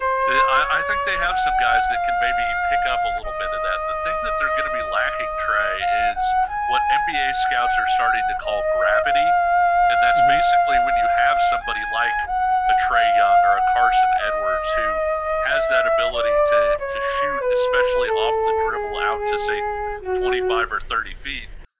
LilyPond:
\new Staff \with { instrumentName = "flute" } { \time 4/4 \tempo 4 = 93 c''4 cis''4 fis''4 f''4~ | f''4 dis''2.~ | dis''4 f''8 fis''8 gis''4 fis''4~ | fis''4 dis''4 f''2~ |
f''2 gis''4 fis''4 | f''4 fis''4 dis''2 | e''4 d''4 cis''4 b'4 | a'4 gis'2 fis'4 | }